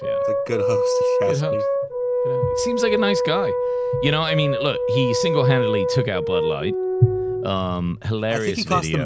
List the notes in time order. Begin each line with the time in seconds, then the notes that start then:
0.00 C#5
0.47 B4
1.39 C#5
1.89 B4
4.24 C#5
4.69 B4
6.11 A#4
6.57 F#4